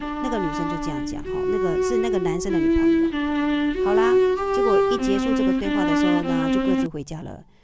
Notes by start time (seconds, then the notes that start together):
0.00 D4
1.24 F#4
2.49 E4
3.12 D4
3.74 F#4
4.37 G4
4.98 C4
5.64 D4
6.23 C4